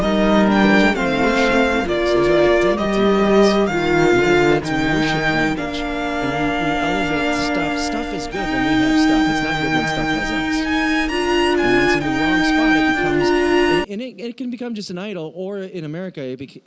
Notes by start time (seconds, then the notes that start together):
0.00 G3 D#4 A#4 D#5
0.48 D4 G5
0.93 A3 C4 C5 F5
1.84 A#3 F4 A#4 D5
2.77 G3 G4 D#5
3.66 D#3 F4 F5
4.15 D3
4.61 D#3 D#4 G5
5.56 A#3 D4 F5
8.31 D#4 G5
9.26 D#3
10.17 D#4
10.64 G#5
11.08 D4 F4 A#5
11.57 G#5
12.00 D#4 G5
12.93 D4 F4
13.19 A#5